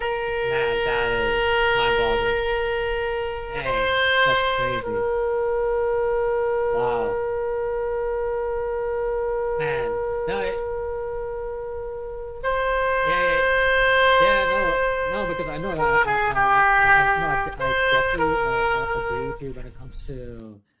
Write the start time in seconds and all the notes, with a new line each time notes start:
0.00 A#4
3.64 C5
4.83 A#4
12.43 C5
15.78 A#4
16.05 G#4
16.34 G4
17.59 C5
18.18 A#4